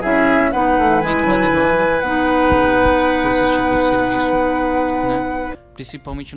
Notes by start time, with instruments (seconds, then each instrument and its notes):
0.00 bassoon C#4, clarinet E4, oboe G#4, flute E5
0.51 bassoon B3, clarinet D#4, oboe B4, flute F#5
0.78 bassoon A3
1.01 bassoon G#3, clarinet E4, flute G#5
1.25 bassoon F#3
1.52 bassoon E3
1.99 bassoon B3, clarinet D#4, flute F#5